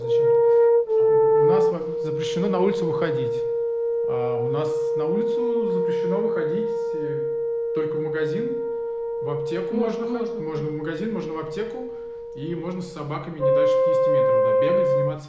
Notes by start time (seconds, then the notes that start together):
0.00 A#4
0.86 A4
1.76 A#4
13.39 C5